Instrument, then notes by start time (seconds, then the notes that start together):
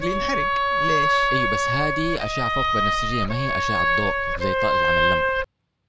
oboe
0.00 C#5
2.19 D#5
3.28 C#5
4.40 C5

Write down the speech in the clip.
بينحرق ليش؟ أيوه بس هذه اشعه فوق بنفسجية ما هي اشعه ضوء زي طلع من اللمبة